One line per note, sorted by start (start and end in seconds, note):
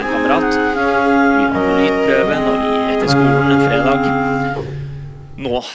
0.00 0.76 C4
0.00 0.75 D#4
0.00 1.52 G#4
0.00 0.38 G#5
0.40 0.75 F#5
0.75 2.26 C#4
0.75 1.52 C#4
0.75 1.51 F5
1.52 2.26 F#3
1.52 2.30 A#4
1.52 3.04 D#5
2.26 3.02 G#3
2.26 3.05 C4
2.26 4.58 G#4
3.05 4.56 C#3
3.05 3.78 C#4
3.05 4.58 F5
3.78 4.53 C4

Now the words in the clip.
med en kamerat. Vi var på lydprøven og vi etter skolen en fredag. Nå